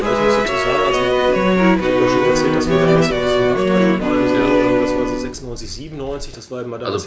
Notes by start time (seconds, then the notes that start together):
0.00 G#3 G#4 B4 E5
0.46 A#3 F#4 C#5
0.90 B3 D#5
1.10 B4
1.33 F#3 C#5
1.57 E4 A#4
1.76 B2 D#4 F#4 B4
2.22 D#3 B3
2.66 E3 G4 C#5
2.86 D5
3.01 E5
3.11 B2 F#4 D5
3.54 F#3 A#3 C#5
3.78 E4
3.98 B2 B3 D4 B4